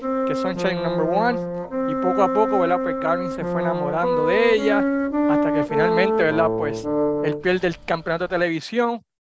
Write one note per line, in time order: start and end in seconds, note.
0.00 0.54 C4
0.54 1.69 F3
1.69 3.39 C4
3.39 3.97 F3
3.99 4.55 B3
4.55 5.10 C#4
5.10 5.68 D4
5.69 6.25 A3
6.25 6.82 A2
6.82 7.39 D3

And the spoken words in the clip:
que Sunshine number one. Y poco a poco, ¿verdad? Pues Garvin se fue enamorando de ella, hasta que finalmente, ¿verdad? Pues él pierde el campeonato de televisión,